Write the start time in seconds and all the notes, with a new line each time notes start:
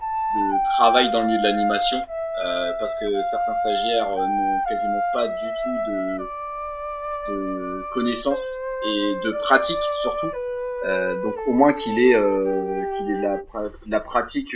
0.00 A5
0.51 G5
1.03 F5
2.06 E5
3.12 F5
4.14 G5
4.65 F5
5.16 E5
6.18 D5
8.29 C5
9.31 D5
10.33 B4
11.36 A4
12.43 G4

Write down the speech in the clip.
de travail dans le milieu de l'animation, euh, parce que certains stagiaires n'ont quasiment pas du tout de de connaissances et de pratique surtout. Euh, donc au moins qu'il ait euh, qu'il ait de la, la pratique